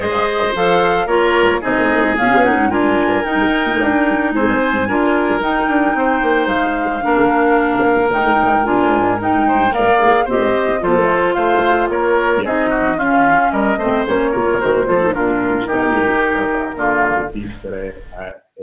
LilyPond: <<
  \new Staff \with { instrumentName = "flute" } { \time 4/4 \tempo 4 = 111 dis''4 f''4 cis''4 dis''4 | f''8 fis''8 gis''4 g''2 | gis''2 g''2 | f''2. g''4 |
gis''4 g''4 f''4 dis''4 | c''4 f''4 cis''4 dis''4 | f''4 dis''4 cis''4 c''4 | ais'1 | }
  \new Staff \with { instrumentName = "oboe" } { \time 4/4 c''2 ais'4 gis'4~ | gis'4 ais'2. | c''4 ais'2 c''4~ | c''4 ais'2.~ |
ais'4. c''8 d''4 c''4 | a'4 c''4 ais'4 gis'8 fis'8 | f'4 ais'8 c''4 ais'4 a'8 | f'4 g'2 f'4 | }
  \new Staff \with { instrumentName = "clarinet" } { \time 4/4 gis'4 a'4 f'4 dis'4 | cis'8 dis'8 f'4 dis'2~ | dis'4 f'4 dis'2~ | dis'4 d'2 dis'4 |
f'4 dis'4 ais'8 gis'8 g'4 | f'2. dis'4 | cis'4. c'8 cis'8 f'8 fis'8 f'16 dis'16 | d'4 dis'2 ais4 | }
  \new Staff \with { instrumentName = "bassoon" } { \time 4/4 gis4 f4 ais4 c'4 | cis'4 d'4 dis'4 d'4 | c'4 d'4 dis'8 d'8 c'8 ais8 | gis4 ais2 dis'4 |
d'4 dis'4 ais4 c'4 | f4 a4 ais4 c'4 | cis'4 g8 a8 ais4 dis8 f8 | ais,4 dis2 d4 | }
>>